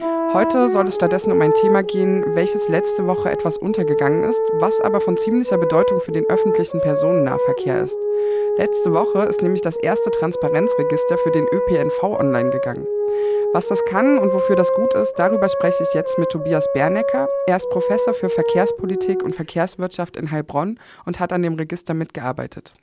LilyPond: \new Staff \with { instrumentName = "horn" } { \time 4/4 \tempo 4 = 99 e'4 fis'8 gis'8 a'4 gis'4~ | gis'2 a'2~ | a'4 b'4 a'4 cis''4 | b'8 fis'8 gis'2. |
ais'4 b'2. | cis''4 gis'4. ais'8 c''4~ | c''4 cis''4. c''8 cis''4~ | cis''4 b'4 ais'4 fis'4 | }